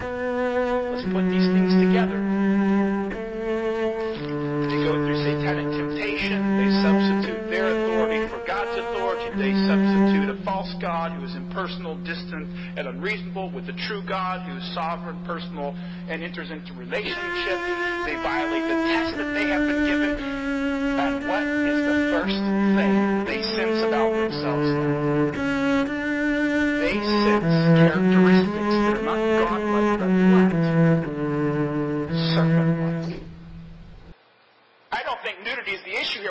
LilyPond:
\new Staff \with { instrumentName = "cello" } { \time 4/4 \tempo 4 = 58 b4 fis4 g4 a4 | d2 g4 a4 | ais4 g4 f2~ | f1~ |
f8 f'4 e'4 d'4 cis'8~ | cis'8 d'4 g4 a4 d8~ | d8 cis'8 d'4 gis8 e8 fis8 gis8 | a8 gis8 fis8 e8 d4 e4 | }